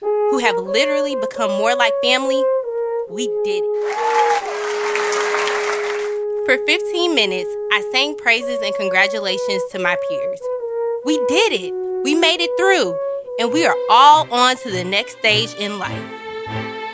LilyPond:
\new Staff \with { instrumentName = "horn" } { \time 4/4 \tempo 4 = 136 gis'4 ais'8 cis''4 c''8 cis''4~ | cis''4 c''4 ais'4 gis'4~ | gis'4 ais'4 gis'2~ | gis'1~ |
gis'2. cis''4~ | cis''4 b'4 cis''4. b'8 | ais'4 b'4 fis'2 | b'4 cis''4 b'2 | }